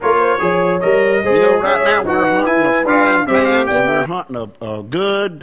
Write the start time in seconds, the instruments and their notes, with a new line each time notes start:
0.00 tuba A#3, trombone F4, horn A#4, trumpet C#5
0.20 horn C5
0.39 tuba F3, trombone G#4, horn C#5
0.80 tuba G3, trombone A#4, trumpet D#5
1.23 tuba G#3, trombone G#4, horn C5
1.63 tuba C#4, horn C#5, trumpet E5
2.04 tuba D#4, trombone F#4, horn B4, trumpet F#5
2.43 trombone E4, tuba E4, trumpet G#5
2.85 tuba D4, trombone F4, trumpet F5
3.26 tuba C4, trombone G4, horn C5, trumpet E5
3.44 trumpet F5
3.66 tuba B3, horn D5, trumpet G5
3.86 horn E5